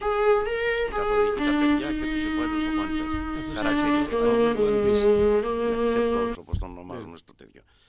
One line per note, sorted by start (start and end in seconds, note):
0.01 0.45 G#4
0.45 0.91 A#4
0.91 1.37 G#4
1.38 1.81 D4
1.81 3.61 D#4
3.61 4.06 D4
4.11 4.55 A#3
4.55 5.43 G#3
5.43 6.34 A#3